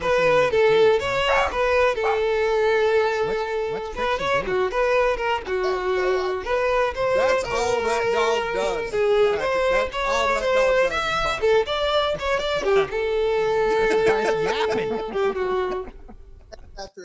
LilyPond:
\new Staff \with { instrumentName = "violin" } { \time 4/4 \tempo 4 = 121 b'4 a'4 cis''4 b'4 | a'1 | b'8 cis''8 fis'8 b'4 ais'8 fis'4~ | fis'4 b'4 c''4 ais'4~ |
ais'2 gis'4 c''4 | cis''4 c''4 e''4 a'8 d''8~ | d''8 cis''8 d''8 g'8 a'2~ | a'2~ a'8 g'8 fis'4 | }